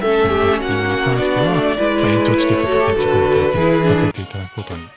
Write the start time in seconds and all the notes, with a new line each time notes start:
0.00 A3 C#4 A4 E5
0.29 G4
0.59 A#3 F#4 F#5
1.16 B3 D4 D5
1.47 A3
1.78 G#3 E4 B4
2.36 A3 C#5
2.64 F#4 A4
2.79 G4
2.94 D3 F#4 B4
3.53 E3 E4 G#4
3.83 D4